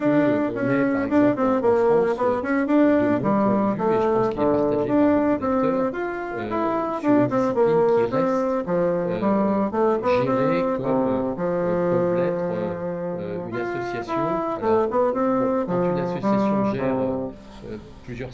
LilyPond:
\new Staff \with { instrumentName = "bassoon" } { \time 4/4 \tempo 4 = 111 d'4 cis'4 d'8 c'8 ais4 | b8 cis'8 d'4 g4 a4 | d4 d'4 c'4 f'4 | e'4 d'8 c'8 ais4 c'4 |
f4 g4 a8 b8 c'4 | c4 f2.~ | f4 f'4 e'4 a8 b8 | c'4 f4 g4 c4 | }